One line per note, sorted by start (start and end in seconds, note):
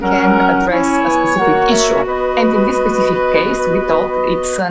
0.00 0.70 F#3
0.00 0.68 C#4
0.00 0.69 A#4
0.00 0.68 F#5
0.68 1.03 C#4
0.68 1.36 E4
0.68 2.06 C#5
0.68 1.37 G#5
1.03 1.37 B3
1.37 2.06 A#3
1.37 4.59 F#4
1.37 1.70 F#5
1.70 2.04 E5
2.06 4.59 B3
2.06 4.59 B4
2.06 4.59 D#5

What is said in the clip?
can address a specific issue. And in this specific case, we thought it's uh,